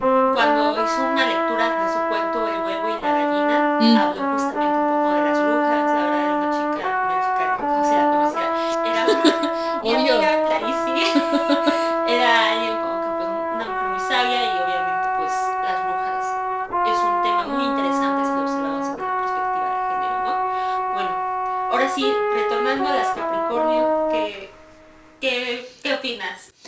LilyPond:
\new Staff \with { instrumentName = "trombone" } { \time 4/4 \tempo 4 = 79 c'8 d'8 e'2. | d'4. cis'8 d'2~ | d'4 fis'4 d'4 e'4~ | e'4 dis'4 e'2~ |
e'2 fis'2~ | fis'2 f'4 cis'4~ | cis'4 fis'2.~ | fis'4 gis'4 fis'8 e'8 dis'4 | }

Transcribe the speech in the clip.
cuando hizo una lectura de su cuento El huevo y la gallina, mm. habló justamente un poco de las brujas, la verdad era una chica, una chica, ¿no? Como si la conociera. Era mi amiga Clarice, era alguien como que pues una mujer muy sabia y obviamente pues las brujas es un tema muy interesante si lo observamos en la perspectiva de género, ¿no? Bueno, ahora sí, retornando a las Capricornio, ¿qué, qué, opinas?